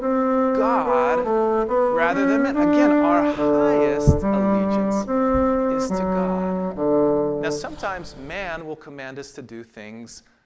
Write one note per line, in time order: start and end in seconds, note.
0.00 0.83 C4
0.83 1.23 B3
1.23 1.66 A3
1.67 2.09 B3
2.09 2.52 C#4
2.53 3.36 D4
3.36 4.20 D3
4.20 5.05 G3
5.06 5.88 C4
5.88 6.73 F#3
6.75 7.59 D3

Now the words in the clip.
God rather than men. Again, our highest allegiance is to God. Now, sometimes man will command us to do things